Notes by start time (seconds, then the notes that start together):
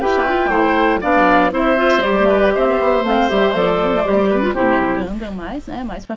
0.00 E4 G4 B4 G5
0.27 F4
0.48 A3 E4 C5
1.00 B3 D4 D5 F5
1.51 C4 E4 C5 E5
1.76 F4
2.02 G3 G4 D5
2.28 B4
2.54 C4 C5 E5
2.79 B3
3.03 A3 C4 F5
3.29 G3 G4 E5
3.53 F3 A4 D5
4.05 G3 G4
4.29 B4
4.41 F4
4.52 C3 E4 G4 C5